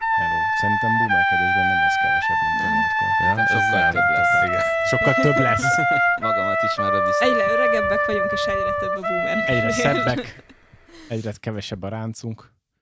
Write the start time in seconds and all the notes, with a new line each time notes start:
0.00 A5
1.08 G5
2.21 A5
3.37 G5
3.95 F5
4.47 E5
5.61 F5
6.21 E5
6.77 D5
9.02 E5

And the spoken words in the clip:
Hello. Szerintem boomerkedésben nem lesz kevesebb, mint Nem. a múltkor. Ja, ez sokkal nem. több lesz. Igen. Sokkal több lesz. Magamat ismerve biztos. Egyre öregebbek vagyunk, és egyre több a boomerkedés. Egyre szebbek, egyre kevesebb a ráncunk.